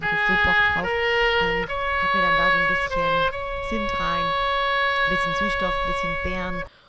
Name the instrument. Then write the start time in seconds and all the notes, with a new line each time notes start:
oboe
0.01 G#4
0.83 A#4
1.68 C#5
2.89 C5
3.31 C#5